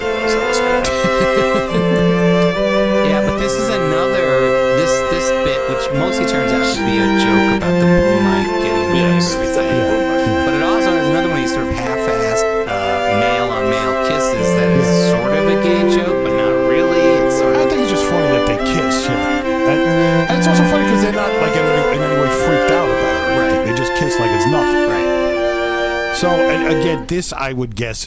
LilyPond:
<<
  \new Staff \with { instrumentName = "violin" } { \time 4/4 \tempo 4 = 71 f''4 e''4 d''2 | e''2. f''4 | g''4 a''2 g''4~ | g''2 e''4 f''4 |
e''4 d''2 c''4~ | c''4 d''4 e''8 f''8 g''4~ | g''4 f''4 e''8 f''8 g''4 | a''2 g''2 | }
  \new Staff \with { instrumentName = "violin" } { \time 4/4 c''2. b'4 | c''1 | ais'4 c''8. ais'16 c''2~ | c''2. d''4 |
c''2 b'4 g'4~ | g'2. c''4 | b'4 c''2.~ | c''4 d''2 c''8 ais'8 | }
  \new Staff \with { instrumentName = "viola" } { \time 4/4 a'4 g'4 a'4 g'4~ | g'2. c'4 | e'4 f'2 e'4~ | e'2 a'4 g'4~ |
g'4 a'4 g'8 f'8 e'4~ | e'4 d'4 c'8 d'8 e'4 | d'4 a'4 g'4. e'8 | f'2. e'4 | }
  \new Staff \with { instrumentName = "cello" } { \time 4/4 a8 b8 c'4 f4 g4 | c2 c'8 ais8 a4 | g4 f8 g8 a8 f8 c'4~ | c'2. b4 |
c'4 f4 g4 c4~ | c4 b4 c'4. e8 | f8 g8 a8 b8 c'8 d'8 e'8 c'8 | f'8 e'8 d'8 c'8 ais4 c'4 | }
>>